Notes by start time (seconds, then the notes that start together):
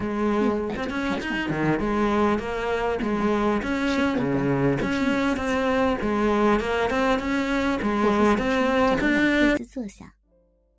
0.00 G#3
0.76 C4
0.90 C#4
1.21 D#4
1.50 D#3
1.79 G#3
2.38 A#3
3.02 G#3
3.62 C#4
4.18 C#3
4.82 C#4
5.36 C4
6.01 G#3
6.60 A#3
6.90 C4
7.19 C#4
7.82 G#3
8.38 C4
9.00 D4